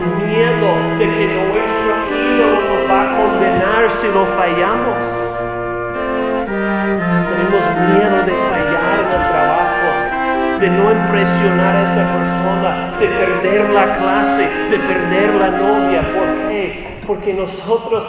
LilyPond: <<
  \new Staff \with { instrumentName = "flute" } { \time 4/4 \tempo 4 = 116 b'2. c''4 | d''4 e''4 f''4 d''4~ | d''1 | dis''16 f''16 dis''2 f''4. |
dis''8 d''8 dis''8 f''4 g''4.~ | g''8 f''2.~ f''8~ | f''4 cis''4 dis''4 f''4 | gis''4. fis''8 f''4 dis''4 | }
  \new Staff \with { instrumentName = "trumpet" } { \time 4/4 gis'2. a'4 | g'2 f'2~ | f'1~ | f'8 ais'4 a'8 ais'8 c''8 a'8 ais'8 |
c''8 ais'4 a'4 d''4 c''8 | g'8 a'2.~ a'8~ | a'4 f'4 gis'2~ | gis'1 | }
  \new Staff \with { instrumentName = "cello" } { \time 4/4 e'1 | d'4 c'2 ais4~ | ais2.~ ais8 c'8~ | c'8 g'4 f'4. dis'8 d'8 |
c'8 d'8 e'8 f'2 e'8~ | e'8 c'2.~ c'8~ | c'4 ais4 c'4 cis'4 | dis'8 cis'8 dis'4 cis'4 dis'4 | }
  \new Staff \with { instrumentName = "cello" } { \time 4/4 e2. a4 | b4 c'4 a4 ais4~ | ais4 ais,2~ ais,8 a8~ | a8 g4 f8 g8 a8 f8 g8 |
a8 ais8 c'8 d'8 c'8 ais4 c'8~ | c'8 f2.~ f8~ | f4 ais4 gis4 cis'4 | c'2 cis'4 c'4 | }
>>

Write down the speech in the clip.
miedo de que nuestro ídolo nos va a condenar si lo fallamos. Tenemos miedo de fallar en el trabajo de no impresionar a esa persona, de perder la clase, de perder la novia. ¿Por qué? Porque nosotros